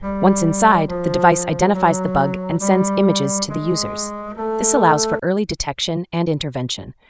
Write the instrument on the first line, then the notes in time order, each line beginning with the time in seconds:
bassoon
0.02 G3
0.87 F3
1.73 F#3
2.59 G3
3.48 G#3
4.36 A3